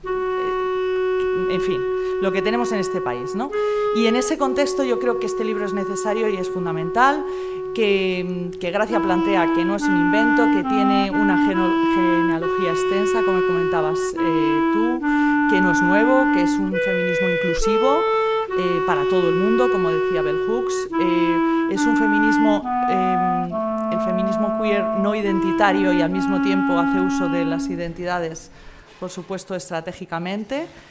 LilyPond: \new Staff \with { instrumentName = "clarinet" } { \time 4/4 \tempo 4 = 69 fis'1 | gis'4 fis'2.~ | fis'2~ fis'16 e'4 d'8.~ | d'16 c'8 d'8 e'4 fis'4.~ fis'16~ |
fis'16 e'4 d'2 b'8.~ | b'16 a'4 fis'2~ fis'8. | e'4 d'4 b4 a4~ | a4 e'8 d'8 cis'2 | }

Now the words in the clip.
Eh, en fin, lo que tenemos en este país. ¿no? Y en ese contexto yo creo que este libro es necesario y es fundamental, que, Gracia plantea que no es un invento, que tiene una genealogía extensa, como comentabas eh, tú, que no es nuevo, que es un feminismo inclusivo, eh, para todo el mundo, como decía Bell Hooks. Eh, es un feminismo, em, el feminismo queer no identitario y al mismo tiempo hace uso de las identidades, por supuesto, estratégicamente,